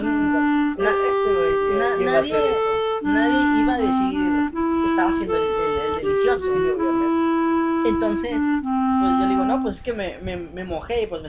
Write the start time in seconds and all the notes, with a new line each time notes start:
0.00 D4
0.76 G4
2.29 A4
3.01 D4
3.75 C4
4.11 D4
4.52 E4
5.25 A4
6.02 G4
6.38 F#4
6.76 E4
8.27 D4
8.61 C4